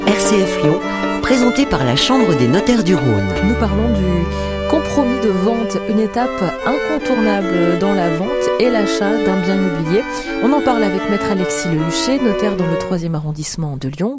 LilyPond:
<<
  \new Staff \with { instrumentName = "violin" } { \time 4/4 \tempo 4 = 148 d''2 e''4 f''4 | e''2. fis''4~ | fis''4 d''2.~ | d''2.~ d''16 e''8.~ |
e''16 fis''4 g''4 e''4 fis''8 e''16~ | e''16 d''4 e''4 fis''4.~ fis''16~ | fis''16 g''4.~ g''16 fis''4 e''4 | fis''4 e''4 d''4 cis''4 | }
  \new Staff \with { instrumentName = "violin" } { \time 4/4 ais'4 a'4 ais'4 a'4~ | a'1~ | a'4 b'2.~ | b'2.~ b'16 c''8.~ |
c''4~ c''16 b'4 a'4.~ a'16~ | a'16 b'4 a'2~ a'8.~ | a'16 b'4 a'2~ a'8.~ | a'4 ais'4 b'4 ais'4 | }
  \new Staff \with { instrumentName = "viola" } { \time 4/4 g'4 d'2. | cis'2. d'4~ | d'2 g'2~ | g'1~ |
g'16 a'4 d'4 e'4 d'8 e'16~ | e'16 fis'4 e'4 d'4.~ d'16~ | d'4~ d'16 e'4~ e'16 d'4 cis'8 | d'4 e'4 fis'2 | }
  \new Staff \with { instrumentName = "bassoon" } { \time 4/4 g4 fis4 g4 d4 | a2. d'4 | d4 g2.~ | g2.~ g16 c'8.~ |
c'16 b8 a8 b4 cis'4 d'8.~ | d'16 b4 cis'4 d'4 cis'8.~ | cis'16 b4 cis'4 d'8. a4 | d4 cis4 b,4 fis4 | }
>>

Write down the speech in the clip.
RCF Lyon, présentés par la Chambre des notaires du Rhône. Nous parlons du compromis de vente, une étape incontournable dans la vente et l'achat d'un bien immobilier. On en parle avec maître Alexis Lehuchet, notaire dans le 3e arrondissement de Lyon.